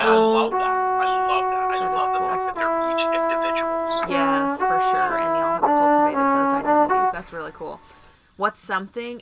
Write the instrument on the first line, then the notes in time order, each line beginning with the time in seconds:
trombone
0.00 A3
0.51 F#4
2.55 E4
4.09 C#4
4.59 F#4
5.10 E4
5.65 D4
6.12 C#4
6.65 D4
6.88 F#4